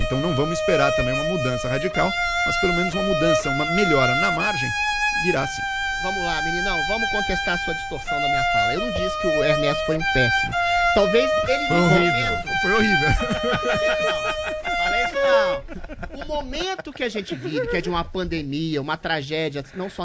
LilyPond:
\new Staff \with { instrumentName = "violin" } { \time 4/4 \tempo 4 = 123 dis''1 | f''2 dis''4 f''4~ | f''4 gis''2 g''4~ | g''1~ |
g''8 f''4. dis''2~ | dis''8 g''4 f''4 dis''4 f''8~ | f''4. g''4. dis''4~ | dis''2 f''4 cis''4 | }